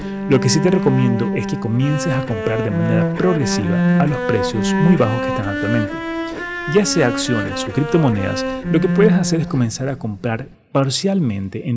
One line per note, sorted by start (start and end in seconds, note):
0.00 1.80 G3
1.80 2.25 C4
2.29 2.70 A3
2.70 3.15 E3
3.19 3.40 A3
3.40 3.62 G3
3.62 4.08 F3
4.08 4.53 B3
4.53 4.98 G3
4.98 5.43 C4
5.43 5.88 D4
5.88 6.33 E4
6.38 6.82 F4
6.82 7.25 C#4
7.25 7.48 D4
7.49 7.70 C4
7.70 8.15 A#3
8.16 8.61 C4
8.63 9.54 F3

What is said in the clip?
Lo que sí te recomiendo es que comiences a comprar de manera progresiva a los precios muy bajos que están actualmente ya sea acciones o criptomonedas, lo que puedes hacer es comenzar a comprar parcialmente en